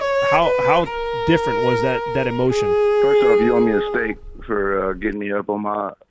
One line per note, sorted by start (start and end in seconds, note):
0.00 0.41 C#5
0.41 0.83 B4
0.85 2.48 A#4
2.48 4.12 G#4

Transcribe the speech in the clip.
How how different was that that emotion? First off, you owe me a steak for uh, getting me up on my